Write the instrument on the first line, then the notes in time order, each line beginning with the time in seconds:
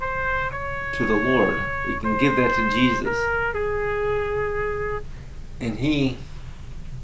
trumpet
0.00 C5
0.51 C#5
2.04 C5
3.05 A#4
3.53 G#4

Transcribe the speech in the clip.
To the Lord. We can give that to Jesus. And He